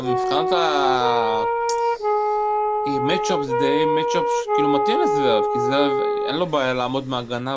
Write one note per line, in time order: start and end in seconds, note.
0.00 0.98 F#4
0.99 1.97 A#4
1.98 3.46 G#4
3.47 4.44 A#4
4.44 6.40 G#4